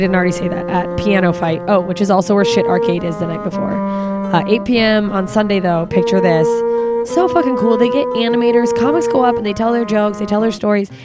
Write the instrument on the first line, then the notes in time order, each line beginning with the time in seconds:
bassoon
0.02 F3
2.38 A#3
2.94 G#3
3.50 G3
4.73 G#3
5.90 A#3
7.06 B3
8.24 A#3
9.43 G#3